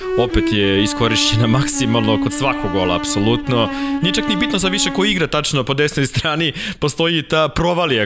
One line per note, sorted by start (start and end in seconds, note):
0.00 0.29 F#4
0.30 0.59 E4
0.59 1.73 D4
1.73 2.29 C#4
2.29 3.44 D4
3.44 4.01 C#4
4.01 4.59 D4
4.61 5.18 C#4